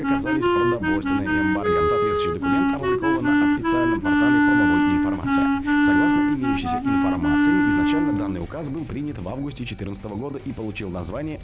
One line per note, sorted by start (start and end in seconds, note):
0.00 0.20 C#4
0.23 0.39 D#4
0.39 0.79 F4
0.79 0.99 D#4
1.01 1.21 C#4
1.23 1.60 D#4
1.60 2.38 G#4
2.38 2.78 C#4
2.80 2.99 F#4
2.99 3.19 E4
3.20 3.60 D4
3.60 4.00 E4
4.01 5.21 D4
5.21 5.61 C#4
5.63 6.38 D4
6.38 6.58 C#4
6.61 6.81 B3
6.81 7.19 C#4
7.19 8.39 D4